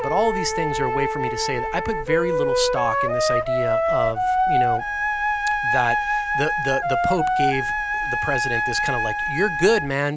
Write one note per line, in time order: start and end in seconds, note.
0.00 2.05 A4
2.06 2.74 B4
2.74 3.08 C#5
3.08 3.42 D#5
3.44 4.12 E5
4.13 4.78 F#5
4.78 6.81 G#5
6.81 7.15 F5
7.16 7.50 F#5
7.50 9.89 G#5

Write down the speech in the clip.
But all of these things are a way for me to say that I put very little stock in this idea of you know that the the the Pope gave the president this kind of like, "You're good, man.